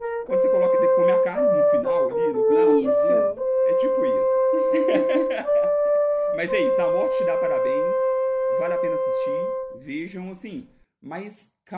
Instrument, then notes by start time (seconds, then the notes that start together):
horn
0.00 A#4
0.28 C5
1.34 D5
1.84 C5
2.11 A#4
2.33 A4
2.84 D5
3.37 C5
5.44 D5
6.47 C5